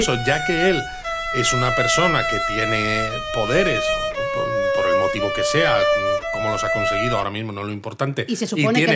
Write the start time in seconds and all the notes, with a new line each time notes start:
0.00 F#5
1.03 E5
3.10 D#5
4.14 C#5
5.17 D5
6.22 E5